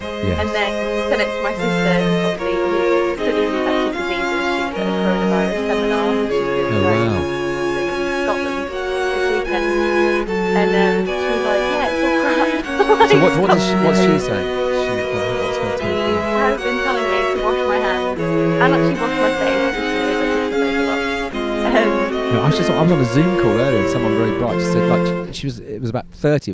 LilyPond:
<<
  \new Staff \with { instrumentName = "violin" } { \time 4/4 \tempo 4 = 76 dis''2 f''8 dis''8 cis''4 | dis''4 f''4 dis''2 | cis''4 gis''2 fis''4 | gis''4 a''4 gis''2 |
fis''4 e''4 dis''2 | e''4 fis''8 e''8 dis''4 cis''4 | fis''2 f''4 dis''8 cis''8 | dis''4 cis''2 c''4 | }
  \new Staff \with { instrumentName = "violin" } { \time 4/4 c''2. ais'4 | gis'8 fis'8 f'4 ais'4 gis'4~ | gis'4 cis''2. | b'4 a'4 d''4 b'4 |
cis''4 ais'4 b'2~ | b'4 cis''4 b'4 gis'4 | c''4 gis'2 f'4 | fis'8 f'4. e'4 f'4 | }
  \new Staff \with { instrumentName = "viola" } { \time 4/4 gis'2 a'4 f'4 | dis'4 cis'2 c'4 | f'2. fis'4 | f'4 fis'2 e'8 dis'8 |
cis'4 fis'2. | gis'4 fis'2 e'4 | dis'8 cis'8 dis'4 cis'4 c'4~ | c'4 f4 g4 a4 | }
  \new Staff \with { instrumentName = "cello" } { \time 4/4 gis2 f4 ais4 | c'4 cis'4 fis4 gis4 | cis2 cis'4 ais4 | gis4 fis4 b4 e'4 |
ais4 fis4 b4 ais4 | gis4 ais4 b4 e4 | c'8 ais8 c'4 cis'4 gis4 | a4 ais4 ais,4 f4 | }
>>